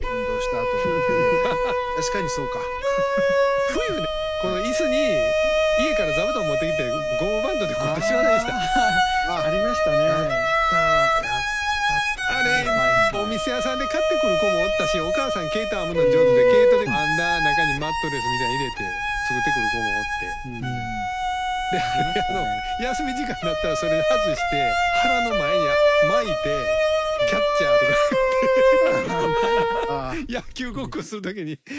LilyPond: \new Staff \with { instrumentName = "violin" } { \time 4/4 \tempo 4 = 64 b'2. cis''4 | dis''1~ | dis''8 e''8 fis''4 dis''4 e''4 | gis''4 fis''8 e''8 dis''2~ |
dis''4 b'4 gis''4 ais''4 | gis''2 fis''2~ | fis''4 dis''4 f''4 d''4 | dis''4 d''4 c''4 ais'4 | }